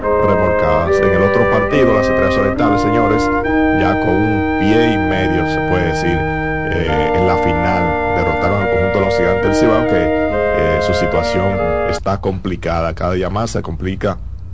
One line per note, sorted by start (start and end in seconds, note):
0.00 0.85 G#3
0.00 0.84 D#4
0.00 0.86 C5
0.84 1.70 G3
0.84 2.56 G4
0.84 1.70 B4
0.84 1.69 D5
1.69 2.54 C4
1.69 2.56 C5
1.69 2.55 D#5
2.54 3.40 D4
2.54 8.56 A#4
2.54 3.43 F5
2.61 3.44 F4
3.43 5.12 D#4
3.43 6.85 D#4
3.43 6.86 G5
5.12 6.84 D#3
6.85 9.42 A#3
6.85 8.57 D4
6.85 9.43 F5
8.58 10.30 A#4
8.58 9.43 D5
9.42 10.27 D#4
9.42 11.15 D#5
9.42 9.85 G5
9.85 11.98 F5
10.29 11.14 G#3
10.29 11.11 C5
11.11 11.98 A#3
11.11 11.54 A#4
11.11 11.98 D5
11.57 11.98 G#4